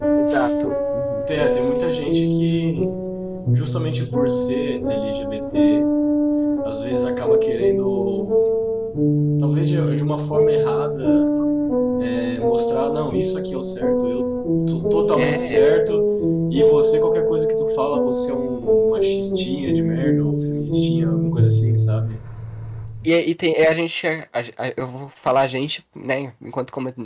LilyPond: \new Staff \with { instrumentName = "tuba" } { \time 4/4 \tempo 4 = 87 d'4 cis'4 b4 e4 | fis4 b,4 b4 cis'4 | d'4. cis'8 b8 a8 g4 | a4 d2 a4 |
d'4 b4 ais4 fis4 | b4 e8 gis8 b8 a8 gis8 e8 | a2 b4 a8 g8 | fis8 e8 d4 e4 a,4 | }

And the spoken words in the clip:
exato. Uhum. Tem, é, tem muita gente que, justamente por ser LGBT, às vezes acaba querendo, talvez de, de uma forma errada, é, mostrar, não, isso aqui é o certo, eu tô totalmente É. certo, e você, qualquer coisa que tu fala, você é um machistinha de merda, ou feministinha, alguma coisa assim, sabe? E, e tem, a gente, a- a- eu vou falar a gente, né, enquanto comu-